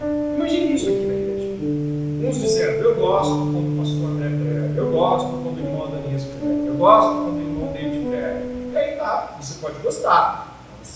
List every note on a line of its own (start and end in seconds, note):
0.00 0.80 D4
0.81 1.58 G3
1.58 2.38 D3
2.40 3.19 A3
3.19 4.79 D3
4.79 5.59 B3
5.60 6.40 C#4
6.40 7.60 D4
7.61 7.81 C#4
7.82 8.01 D4
8.01 8.80 B3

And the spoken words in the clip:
Imagine isso aqui na igreja. Uns dizendo, eu gosto quando o pastor André prega, eu gosto quando o irmão Danias prega, eu gosto quando o irmão David prega. E aí tá, você pode gostar.